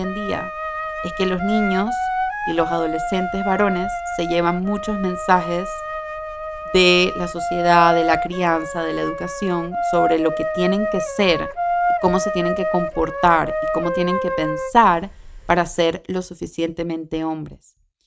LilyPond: \new Staff \with { instrumentName = "flute" } { \time 4/4 \tempo 4 = 130 dis''2. f''4 | fis''4 gis''8 fis''8 f''2~ | f''2 dis''2~ | dis''1 |
f''2 cis''2~ | cis''4 f''4 dis''2 | cis''4 f''4 dis''2 | cis''4 dis''4 c''2 | }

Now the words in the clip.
en día es que los niños y los adolescentes varones se llevan muchos mensajes de la sociedad, de la crianza, de la educación, sobre lo que tienen que ser y cómo se tienen que comportar y cómo tienen que pensar para ser lo suficientemente hombres.